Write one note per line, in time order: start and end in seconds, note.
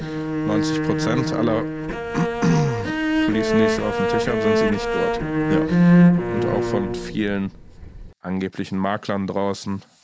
0.00 1.89 D#3
1.91 2.84 A#3
2.84 3.32 D#4
3.32 3.79 A3
3.79 4.26 A#3
4.28 4.73 A3
4.73 5.20 A#3
5.21 5.68 D#3
5.70 6.17 F3
6.17 7.12 A#2